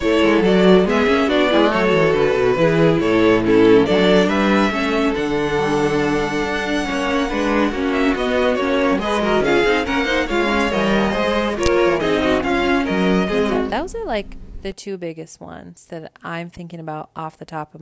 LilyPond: <<
  \new Staff \with { instrumentName = "violin" } { \time 4/4 \tempo 4 = 140 cis''4 d''4 e''4 d''4 | cis''4 b'2 cis''4 | a'4 d''4 e''2 | fis''1~ |
fis''2~ fis''8 e''8 dis''4 | cis''4 dis''4 f''4 fis''4 | f''4 dis''2 cis''4 | dis''4 f''4 dis''2 | }
  \new Staff \with { instrumentName = "violin" } { \time 4/4 a'2 gis'4 fis'8 gis'8 | a'2 gis'4 a'4 | e'4 a'4 b'4 a'4~ | a'1 |
cis''4 b'4 fis'2~ | fis'4 b'8 ais'8 gis'4 ais'8 c''8 | cis''2 c''4 ais'4 | gis'8 fis'8 f'4 ais'4 gis'8 fis'8 | }
  \new Staff \with { instrumentName = "viola" } { \time 4/4 e'4 fis'4 b8 cis'8 d'8 e'8 | fis'2 e'2 | cis'4 d'2 cis'4 | d'1 |
cis'4 d'4 cis'4 b4 | cis'4 gis'8 fis'8 f'8 dis'8 cis'8 dis'8 | f'8 cis'8 ais'4 gis'4 f'4 | dis'4 cis'2 c'4 | }
  \new Staff \with { instrumentName = "cello" } { \time 4/4 a8 gis8 fis4 gis8 ais8 b4 | fis8 e8 d8 b,8 e4 a,4~ | a,4 fis4 g4 a4 | d2. d'4 |
ais4 gis4 ais4 b4 | ais4 gis4 cis'8 c'8 ais4 | gis4 g4 gis4 ais4 | c'4 cis'4 fis4 gis4 | }
>>